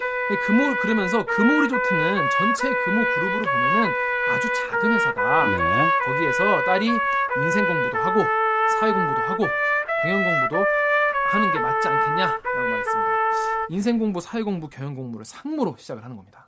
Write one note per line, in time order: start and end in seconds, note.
0.00 1.26 B4
1.26 1.69 A#4
1.71 2.14 B4
2.14 2.57 C#5
2.59 3.44 B4
3.44 3.84 C#5
3.84 4.69 B4
4.72 5.15 A#4
5.16 5.57 B4
5.57 6.00 C#5
6.00 6.85 B4
6.86 7.29 C#5
7.29 7.93 B4
7.93 9.41 A4
9.41 9.84 D5
9.87 10.52 E5
10.52 11.13 D5
11.13 11.55 C#5
11.55 12.41 A4
12.45 12.86 B4
12.86 13.71 A4